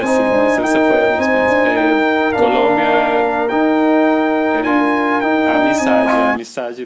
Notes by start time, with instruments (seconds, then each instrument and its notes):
0.00 tuba C4, trombone D#4, horn C5, trumpet G#5
0.30 tuba D4
0.59 tuba D#4, horn A#4, trumpet G5
0.88 tuba C#4
1.18 tuba C4, horn C5, trumpet G#5
1.47 tuba D4
1.73 tuba D#4, horn A#4, trumpet G5
2.32 tuba A#3, trombone D4, trumpet F5
3.48 trombone D#4, tuba D#4, trumpet G5
4.63 tuba D4, trombone F4, trumpet G#5
5.20 tuba D#4, trombone D#4, trumpet G5
5.52 tuba D4
5.77 tuba C4, horn D#5, trumpet G#5
6.07 trombone F4